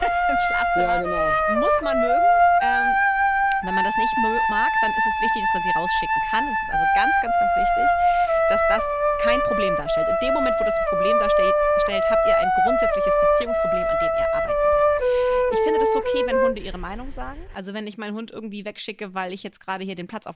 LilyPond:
\new Staff \with { instrumentName = "flute" } { \time 4/4 \tempo 4 = 116 f''2 dis''4 d''8 e''8 | f''4 g''2 a''4~ | a''1~ | a''4 g''4 f''2 |
e''4 d''2 e''4~ | e''4 d''2 e''4 | fis''8 e''8 d''4 e''2 | d''4 b'4 a'4 b'8 c''8 | }